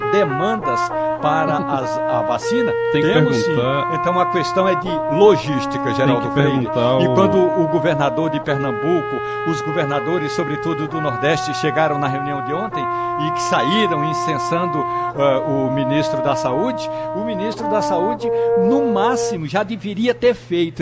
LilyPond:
\new Staff \with { instrumentName = "trombone" } { \time 4/4 \tempo 4 = 99 gis'8 fis'8 f'8 dis'8 cis'4 dis'4 | ais'2 f'2 | dis'4 cis'2 dis'4~ | dis'2 gis'2~ |
gis'2 fis'2~ | fis'4 f'2.~ | f'4 dis'2.~ | dis'4 d'4 ais2 | }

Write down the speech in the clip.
demandas para as, a vacina? Tem que Temos sim. Então a questão é de logística, Geraldo Freire. O... E quando o governador de Pernambuco, os governadores, sobretudo do Nordeste, chegaram na reunião de ontem e que saíram incensando uh, o ministro da Saúde, o ministro da Saúde, no máximo, já deveria ter feito